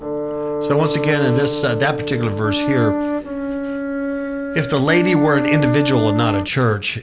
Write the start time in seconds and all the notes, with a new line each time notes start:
0.00 D3
2.41 D4
3.23 C#4
4.84 D4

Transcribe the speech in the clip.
So once again, in this uh, that particular verse here, if the lady were an individual and not a church,